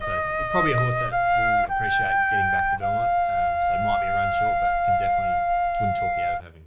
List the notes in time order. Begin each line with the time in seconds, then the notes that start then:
0.00 D#5
1.11 F5
1.68 G5
2.80 F5